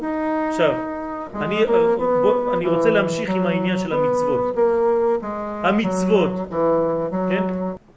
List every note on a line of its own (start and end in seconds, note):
0.00 1.29 D#4
1.33 1.65 G#3
1.66 1.98 A#3
1.98 2.61 B3
2.61 3.26 E3
3.26 3.89 F#3
3.89 4.54 B3
4.55 5.19 A#3
5.21 5.82 G#3
5.82 6.47 F#3
6.50 7.11 E3
7.11 7.75 F#3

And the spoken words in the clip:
עכשיו, אני, בוא, אני רוצה להמשיך עם העניין של המצוות. המצוות, כן?